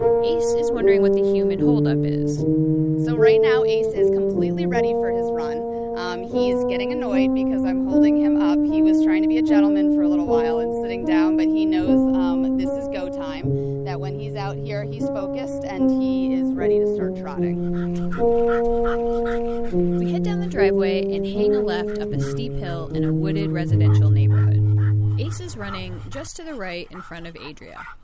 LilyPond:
\new Staff \with { instrumentName = "tuba" } { \time 4/4 \tempo 4 = 76 ais4 g4 d4 dis4 | a4 g8 f8 ais2 | b4 c'4 d'4 dis'4 | d'4 ais4 dis'4 c'4 |
cis'4 cis2 cis'4 | c'4 gis8 fis8 f4 ais4~ | ais4 f4 g4 gis4 | cis4 dis4 gis,2 | }